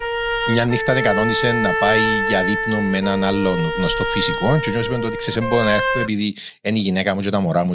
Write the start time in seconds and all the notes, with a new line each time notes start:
0.00 A#4
0.69 A4
3.01 A#4
5.40 C5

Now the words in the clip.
μια νύχτα κανόνισε να πάει για δείπνο με έναν άλλον γνωστό φυσικό και εκείνος είπε ότι ξέρεις δεν μπορώ να έρθω επειδή είναι η γυναίκα μου και τα μωρά μου